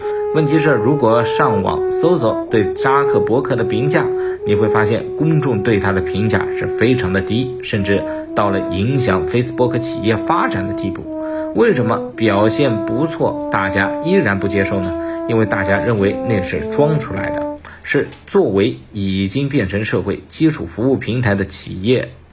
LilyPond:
\new Staff \with { instrumentName = "horn" } { \time 4/4 \tempo 4 = 109 gis'2 a'4 fis'4 | e'8 fis'8 gis'4 fis'2 | gis'4 fis'2.~ | fis'2 dis'4 e'4 |
fis'4 e'2. | dis'4 b4 e'2 | d'2 e'2 | d'4 c'4 a4 d'4 | }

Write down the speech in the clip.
问题是，如果上网搜搜对扎克伯格的评价，你会发现公众对他的评价是非常的低，甚至到了影响 Facebook 企业发展的地步。为什么表现不错，大家依然不接受呢？因为大家认为那是装出来的，是作为已经变成社会基础服务平台的企业